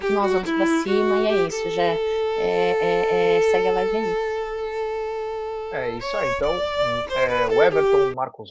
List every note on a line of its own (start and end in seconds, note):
0.01 0.22 G4
0.22 0.43 F#4
0.46 0.86 E4
0.86 1.28 F#4
1.28 1.50 G4
1.50 6.00 A4
6.00 6.42 C#5
6.43 7.07 D5
7.09 7.28 C5
7.28 7.49 B4
7.49 7.71 A4
7.71 8.14 G4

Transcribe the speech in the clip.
que nós vamos para cima, e é isso, já é, é, é, segue a live aí. É isso aí. Então, é, o Everton, Marcos